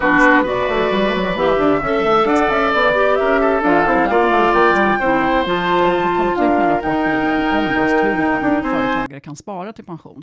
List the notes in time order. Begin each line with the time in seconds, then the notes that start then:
0.00 B3 D4 F#4 B4
0.42 F#4 B4 D5
0.69 A3
0.90 G3
1.14 F#3
1.35 E3 G4 E5
1.57 D4
1.82 C#4 A4 E5
2.03 A3
2.24 D4 D5 F#5
2.49 C#4 E5
2.73 B3 D5
2.94 G4
3.15 A#4 E5
3.21 C#4
3.40 A4
3.61 D4 F4 F5
3.86 C4 E4
4.09 A#3 F4 D5
4.30 A3
4.53 A#3 G5
4.74 G3
4.99 C4 E4 C5
5.45 F3 F4 A5
6.35 D4 A#4 F5
6.82 D#4 G5
7.73 D#3
8.17 D#4
8.42 D4
8.62 C4 C5 G#5